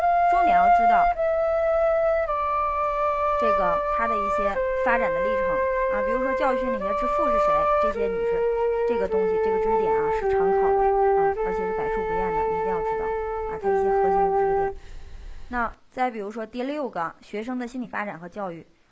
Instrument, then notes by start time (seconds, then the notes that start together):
flute
0.00 F5
1.15 E5
2.26 D5
4.54 C5
6.79 D5
7.94 A#4
9.09 A4
10.21 G4
11.35 A4
13.61 G4